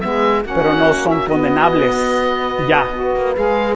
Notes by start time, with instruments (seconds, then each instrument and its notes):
0.00 cello G#3, saxophone B3, horn G#4, oboe E5
0.44 cello A#3, saxophone C#4, horn F#4, oboe F#5
1.09 oboe E5
1.28 cello B3, saxophone B3, oboe D#5
2.93 saxophone F#4, horn B4
3.15 cello A#3
3.35 cello G#3, saxophone G#4, oboe F5